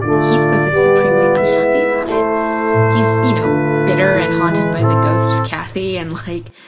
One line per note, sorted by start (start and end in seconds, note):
0.00 0.70 D3
0.00 0.71 A3
0.00 0.70 F4
0.00 1.36 D5
0.71 1.38 G3
0.71 2.06 B3
0.71 1.05 G4
1.05 1.39 F4
1.36 2.07 G#3
1.36 3.39 E4
1.36 2.04 E5
2.06 4.45 A3
2.06 2.73 A3
2.06 3.42 C5
2.73 3.42 A2
3.39 4.11 D3
3.39 4.08 F4
3.39 4.79 B4
4.10 4.77 E3
4.10 5.46 E4
4.46 4.80 G#3
4.77 5.46 A2
4.77 5.49 C4
4.77 5.50 A4